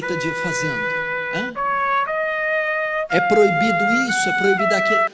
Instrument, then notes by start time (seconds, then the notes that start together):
trumpet
0.01 B4
1.55 C#5
2.06 D#5
3.09 F5
4.07 F#5
4.58 E5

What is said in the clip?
está fazendo? Hã? É proibido isso, é proibido aquilo.